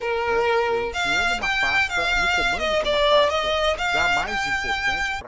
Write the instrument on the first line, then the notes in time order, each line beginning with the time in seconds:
violin
0.00 A#4
0.93 F5
1.42 G5
1.89 F5
2.59 D#5
2.84 D5
3.29 D#5
3.78 F5
4.27 G5